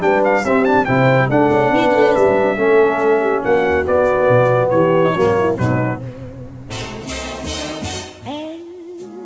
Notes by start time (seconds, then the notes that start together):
0.00 G3 D4 B4 G5
0.24 F5
0.43 C4 G4 E5
0.64 D4 A5
0.85 C3 E4 C5 G5
1.28 D4 A4 F#5
1.51 C#4
1.71 B3 B4
1.94 A3
2.14 G3 E5
2.56 A3 C#4 A4
3.21 G4
3.43 A#3 F#4 F#5
3.84 B3 D5
4.28 B2
4.69 E3 G4 C#5
5.15 F#3 A#3 F#4
5.39 E4
5.57 B2 F#3 D#4 B4